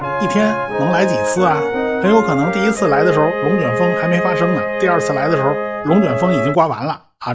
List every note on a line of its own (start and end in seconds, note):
0.00 0.67 C#3
0.00 0.69 F4
0.00 0.70 C#5
0.00 1.36 G#5
0.67 1.36 G#3
0.67 1.39 D#4
0.67 1.39 C5
1.36 1.71 A#3
1.36 1.73 C#4
1.36 2.08 A#4
1.36 2.05 F#5
1.73 2.06 C4
1.73 2.04 D#4
2.04 2.75 C#4
2.04 2.38 F4
2.04 2.76 F5
2.10 2.43 G#4
2.41 2.76 G4
2.41 2.75 A#4
2.75 5.85 G#3
2.75 6.55 G#4
2.75 5.86 C5
2.75 5.86 D#5
5.87 6.55 C#4
5.87 6.55 C#5
5.87 6.55 E5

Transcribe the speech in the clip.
一天能来几次啊？很有可能第一次来的时候龙卷风还没发生呢，第二次来的时候龙卷风已经刮完了啊！